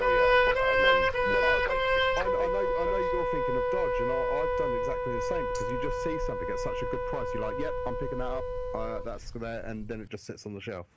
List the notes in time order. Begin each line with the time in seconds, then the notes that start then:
0.00 B4
0.55 C5
1.13 B4
1.69 C5
2.24 B4